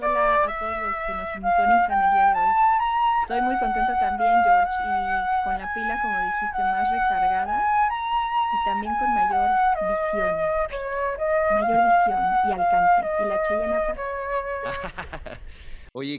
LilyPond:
\new Staff \with { instrumentName = "flute" } { \time 4/4 \tempo 4 = 129 d''4 e''2 f''4 | g''4 a''4 ais''4 fis''4~ | fis''4 f''4 fis''2 | gis''2 fis''2 |
gis''4 ais''2 gis''4 | fis''4 dis''2 cis''4 | dis''4 f''4 fis''4 f''4 | dis''2 cis''2 | }